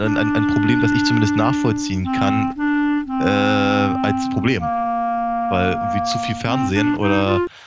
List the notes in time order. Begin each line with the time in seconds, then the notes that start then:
0.03 D4
2.02 C4
2.56 D4
3.05 C4
4.58 A#3
6.46 C4
6.72 D4
6.99 D#4
7.25 F4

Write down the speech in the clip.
ein, ein Problem, das ich zumindest nachvollziehen kann äh, als Problem. Weil irgendwie zu viel Fernsehen oder